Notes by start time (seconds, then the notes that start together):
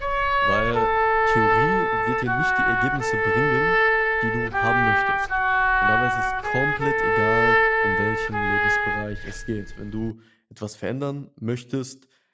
0.00 C#5
0.74 A4
2.25 F#4
2.99 A4
4.51 G4
5.29 F#4
6.42 G#4
6.79 A4
8.32 G#4